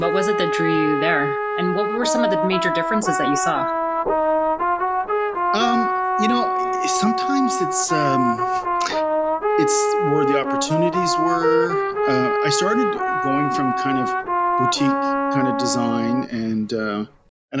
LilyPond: \new Staff \with { instrumentName = "trombone" } { \time 4/4 \tempo 4 = 118 gis'1 | dis'4 e'4 fis'4 e'4 | dis'4 f'8 fis'8 gis'8 f'8 fis'4~ | fis'2.~ fis'8 f'8~ |
f'8 fis'8 f'8 dis'4 gis'4.~ | gis'8 cis'8 dis'8 f'4 ais'8 g'8 gis'8~ | gis'4. fis'2~ fis'8 | f'4 cis'2. | }